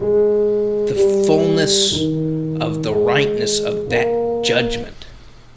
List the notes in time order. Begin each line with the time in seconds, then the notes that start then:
0.00 G#3
0.94 G3
1.91 D#3
2.88 G#3
3.89 A#3